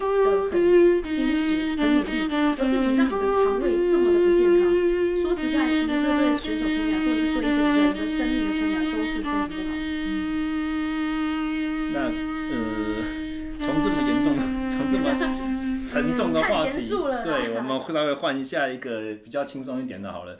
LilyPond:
\new Staff \with { instrumentName = "viola" } { \time 4/4 \tempo 4 = 117 g'4 f'4 dis'4. d'8 | dis'8 d'8 c'4 g'4 f'4~ | f'2~ f'8 dis'4 d'8~ | d'8 dis'2 d'4 dis'8~ |
dis'2 d'8 dis'4.~ | dis'1~ | dis'2~ dis'8 d'4. | c'2. b4 | }